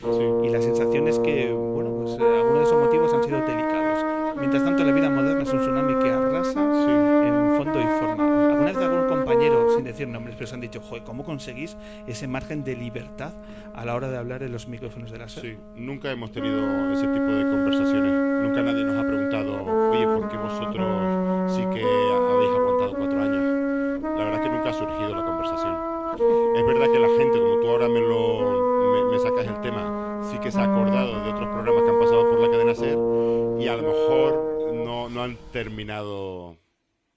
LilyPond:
\new Staff \with { instrumentName = "bassoon" } { \time 4/4 \tempo 4 = 55 ais,2 ais4 dis'4 | cis'4 c'4 d'4 dis'8 d'8 | c'8 ais8 gis2.~ | gis2. cis'4~ |
cis'2 a8 gis8 fis4 | b4 cis'4 dis'4 e'4 | ais2 b4 gis4 | g8 gis8 ais4 ais,4 dis4 | }